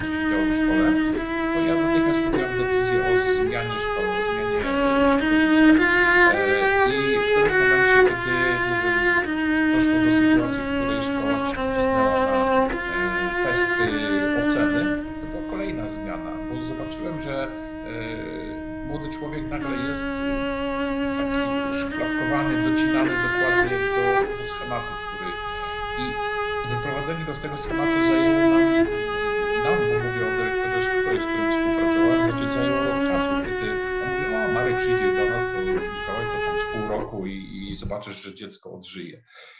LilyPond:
\new Staff \with { instrumentName = "cello" } { \time 4/4 \tempo 4 = 52 dis'4 e'4 fis'4 gis'4 | cis'8 dis'8 f'8 g'8 gis'8 fis'8 f'4 | dis'4 cis'4 c'4 f'4 | d'4 dis'2.~ |
dis'4 cis'2 dis'4 | f'8 g'8 gis'2. | e'4 gis'4 fis'4 e'4 | cis'4 fis'2 gis'4 | }